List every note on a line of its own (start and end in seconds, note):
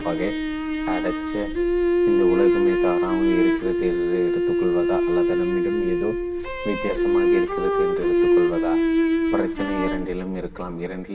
0.00 1.54 D#4
1.54 3.08 F4
3.08 3.59 E4
3.61 6.44 F4
6.44 6.95 C5
6.95 7.47 F4
7.48 7.99 G4
8.01 8.52 F4
8.52 9.55 E4
9.55 10.07 D4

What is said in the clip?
பகை. அடைச்ச இந்த உலகமே தவறாமல் இருக்கிறது என்று எடுத்துக்கொள்வதா? அல்லது நம்மிடம் ஏதோ வித்தியாசமாக இருக்கிறது என்று எடுத்துக்கொள்வதா? பிரச்சனை இரண்டிலும் இருக்கலாம். இரண்டில்